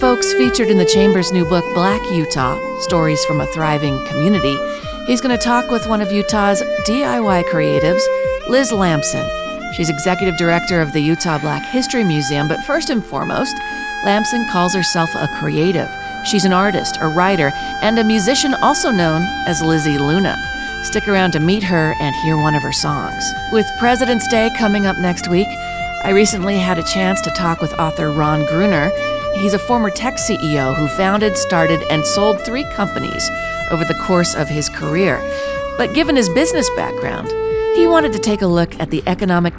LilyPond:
\new Staff \with { instrumentName = "violin" } { \time 4/4 \tempo 4 = 50 g'8 a'8 b'4 c''4 d''4 | dis''4 d''4 c''4 dis''4 | f''4 g''2 gis''4~ | gis''4 g''2.~ |
g''2 a''4 g''4~ | g''4 f''4 e''4 d''4~ | d''4 e''4 cis''8 d''8 e''4~ | e''4 cis''4 b'4 a'4 | }